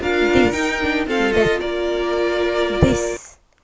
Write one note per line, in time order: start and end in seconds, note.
0.00 0.54 D4
0.00 0.53 F4
0.00 1.06 A#4
0.00 0.52 F5
0.52 0.79 D#4
0.52 1.07 D#4
0.52 1.05 G5
0.82 1.07 D4
1.07 1.33 C4
1.07 1.60 F4
1.07 1.60 A4
1.07 1.32 F5
1.32 3.17 F4
1.32 1.58 D#5
1.60 3.17 A#3
1.60 3.17 A#4
1.60 3.17 D5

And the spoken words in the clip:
this, that, this,